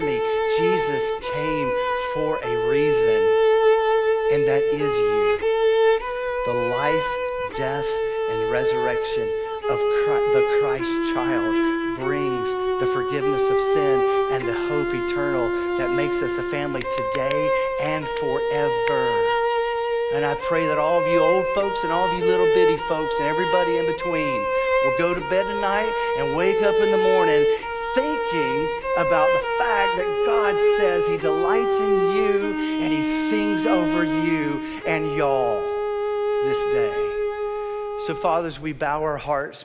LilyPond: \new Staff \with { instrumentName = "violin" } { \time 4/4 \tempo 4 = 50 a'4 b'4 a'2 | gis'8 a'8 b'4~ b'16 a'4.~ a'16 | gis'4 e'4 fis'4 g'4 | f'2 c''4 ais'4~ |
ais'4 c''4 ais'8 a'8 ais'4 | c''4 ais'4 a'4 ais'4 | c''8 ais'8 gis'4 g'4 dis'4~ | dis'4 gis'2. | }